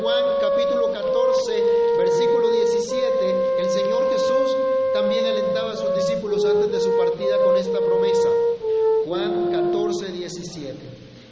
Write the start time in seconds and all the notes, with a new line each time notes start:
0.00 C#5
0.98 C5
1.45 A#4
2.87 C5
5.73 C#5
6.23 G#4
6.69 A#4
7.18 C5
7.63 A#4
8.60 A4
9.10 F4